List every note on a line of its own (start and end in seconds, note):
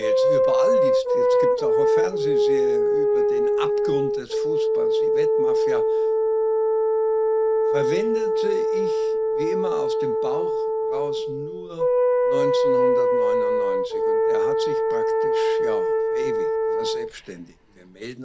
0.00 1.05 C5
1.05 1.58 B4
1.58 2.10 A4
2.10 4.24 G#4
4.30 11.77 A4
11.77 13.90 B4
13.90 17.12 A4